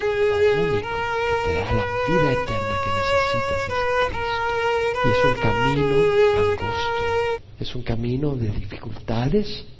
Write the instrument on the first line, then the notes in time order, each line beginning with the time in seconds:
violin
0.00 G#4
0.82 A#4
1.66 B4
2.46 C#5
3.68 B4
4.12 A#4
4.94 B4
5.35 A#4
5.75 G#4
6.58 A#4